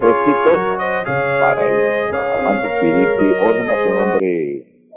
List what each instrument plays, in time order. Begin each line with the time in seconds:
0.00 tuba C#4, trombone F4, horn G#4, trumpet C#5
0.52 tuba F#3, trombone F#4, horn A#4
0.78 horn C5, trumpet D#5
1.04 tuba C#3, trombone G#4, horn C#5, trumpet F5
1.56 tuba G#3, horn C5, trumpet D#5
2.10 tuba C#4, horn C#5, trumpet F5
2.38 tuba C4
2.62 tuba A#3, trombone A#4
2.91 tuba G#3
3.15 tuba F#3, trumpet D#5
3.66 tuba G#3, trombone G#4, horn C5
3.98 trombone F#4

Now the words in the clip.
éxitos para el Armando Piripi Osma, es un hombre